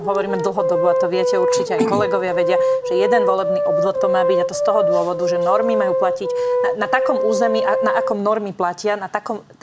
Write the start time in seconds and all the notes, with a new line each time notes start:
0.00 G#4
0.26 A#4
0.56 C5
1.11 B4
1.66 A4
1.97 B4
2.27 C5
2.81 B4
3.38 D5
3.93 C5
4.51 D5
5.09 C5
6.21 B4
6.78 C5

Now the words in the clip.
Hovoríme dlhodobo a to viete určite aj kolegovia vedia, že jeden volebný obvod to má byť a to z toho dôvodu, že normy majú platiť na, na takom území, na akom normy platia, na takom,